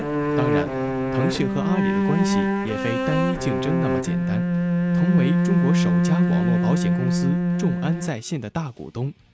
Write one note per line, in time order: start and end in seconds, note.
0.00 0.66 D3
0.66 1.34 C3
1.37 2.67 G3
2.67 3.35 C4
3.36 4.04 C3
4.05 8.08 F3